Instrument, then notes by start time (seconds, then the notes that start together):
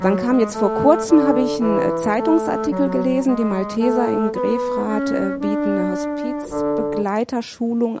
bassoon
0.00 F#3
0.28 G#3
0.53 A3
1.07 D3
1.59 E3
2.17 A3
2.70 F#3
3.27 G#3
3.78 A3
4.32 B3
4.86 C#4
5.39 D4
6.49 D3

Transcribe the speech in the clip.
dann kam jetzt vor kurzem, habe ich einen äh, Zeitungsartikel gelesen, die Malteser in Grefrath äh, bieten eine Hospizbegleiterschulung